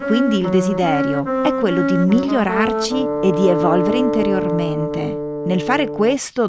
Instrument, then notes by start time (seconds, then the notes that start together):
bassoon
0.00 C#4
0.42 F#3
0.81 C#4
1.25 C4
1.65 C#4
2.08 F#3
2.26 G#3
2.46 A3
2.88 D3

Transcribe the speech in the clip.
quindi il desiderio è quello di migliorarci e di evolvere interiormente. Nel fare questo